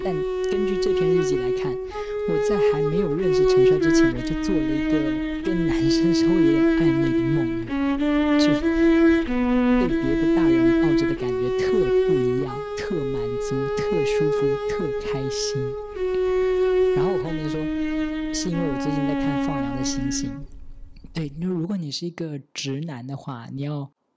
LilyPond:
\new Staff \with { instrumentName = "viola" } { \time 4/4 \tempo 4 = 94 fis'2. gis'4~ | gis'4 fis'4 e'8 dis'4.~ | dis'8 e'2.~ e'8 | cis'8 d'4 e'4 b4 e'8~ |
e'4. fis'2 gis'8~ | gis'1~ | gis'4 fis'2 dis'4~ | dis'4 cis'2. | }